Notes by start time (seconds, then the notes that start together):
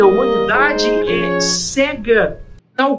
0.00 G3 A#3 A#4 D#5
0.51 G#3 D#4 G#4 C5
1.05 F3 C#4 C#5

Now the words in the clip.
a humanidade é cega, tal